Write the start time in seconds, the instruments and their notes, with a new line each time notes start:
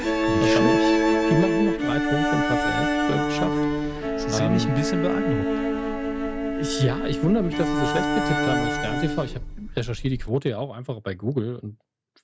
0.00 cello A3, viola E4, violin C#5 A5
1.78 viola D4, cello D4, violin A4 F#5
3.14 cello D3
4.01 cello A3, viola C#4, violin E5
7.50 cello D3, viola D4, violin F#5